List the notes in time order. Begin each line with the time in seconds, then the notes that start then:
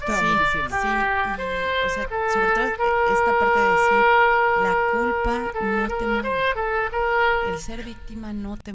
0.00 D5
0.70 G4
1.38 C5
2.10 A4
2.78 A#4
5.54 A4
5.88 A#4
6.23 C5
6.55 A4
6.92 A#4